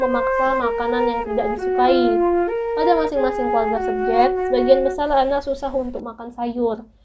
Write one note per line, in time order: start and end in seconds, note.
0.00 0.62 C5
0.62 1.24 A#4
1.24 1.56 G#4
1.57 1.87 F#4
1.87 2.47 F4
2.47 3.10 A#4
3.15 3.75 G#4
3.75 5.00 F#4